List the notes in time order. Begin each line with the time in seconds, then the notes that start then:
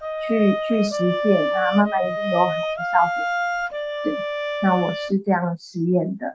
0.00 D#5
0.90 D5
1.83 D#5
2.77 F5
3.71 D5